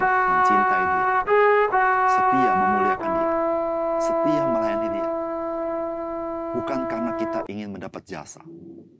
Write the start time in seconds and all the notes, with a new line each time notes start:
0.00 F#4
1.26 G#4
1.71 F#4
2.99 E4